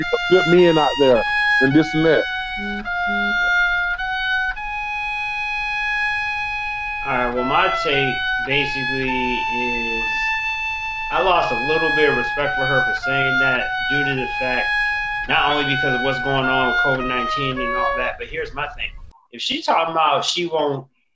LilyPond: \new Staff \with { instrumentName = "oboe" } { \time 4/4 \tempo 4 = 106 f''4 ais''4 gis''4 fis''4~ | fis''4 f''2 fis''4 | gis''1~ | gis''4 e''4 fis''4 gis''4 |
a''1 | gis''2 fis''4 f''4 | fis''4 gis''2 fis''4~ | fis''4 f''4 dis''4 cis''4 | }